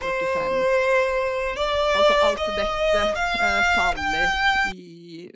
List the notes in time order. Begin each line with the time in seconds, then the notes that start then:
0.01 C5
1.56 D5
2.37 D#5
3.15 F5
3.96 G5